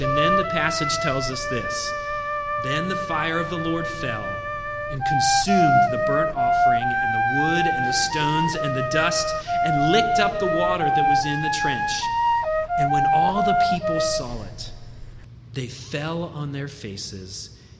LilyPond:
\new Staff \with { instrumentName = "flute" } { \time 4/4 \tempo 4 = 135 d''4 e''2 d''4~ | d''1~ | d''2.~ d''16 g''8.~ | g''16 f''4 dis''4 f''4 g''8.~ |
g''2~ g''16 ais''4 dis''8.~ | dis''4~ dis''16 f''2 dis''8.~ | dis''16 g''4 gis''4.~ gis''16 ais''4 | dis''8 f''8 g''4 f''4 dis''4 | }